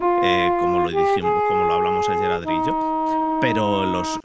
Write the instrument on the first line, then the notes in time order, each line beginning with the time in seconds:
saxophone
0.00 F4
0.90 G4
1.19 G#4
2.42 D#4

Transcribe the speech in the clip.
Eh, como, lo dijimos, como lo hablamos ayer Adri y yo. Pero los,